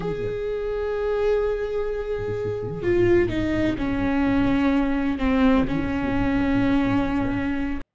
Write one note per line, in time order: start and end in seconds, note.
0.00 2.82 G#4
2.82 3.29 F4
3.29 3.76 D#4
3.78 5.18 C#4
5.18 5.65 C4
5.67 7.80 C#4